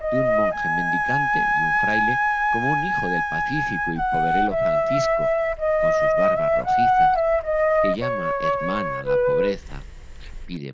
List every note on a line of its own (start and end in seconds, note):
0.00 0.51 D#5
0.51 3.96 G#5
3.96 4.49 F#5
4.49 5.56 E5
5.58 6.35 D#5
6.35 6.62 E5
6.64 7.15 F#5
7.15 7.41 E5
7.43 7.96 D#5
8.00 9.04 C#5
9.04 9.57 B4